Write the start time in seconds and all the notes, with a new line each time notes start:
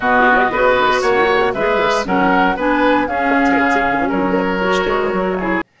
0.00 B2 B3 F#4 D#5
0.50 B3 F#4 B4
1.01 A#3 C#5 F#5
1.53 G#3 G#4 B4 E5
2.04 F#3 C#4 A#4 F#5
2.56 B3 D4 B4 G#5
3.07 C#4 G#4 F5
3.57 C#3
4.09 F#3 A#4 C#5
4.62 F#4
4.86 G#3
5.12 F#3
5.39 E4 G#4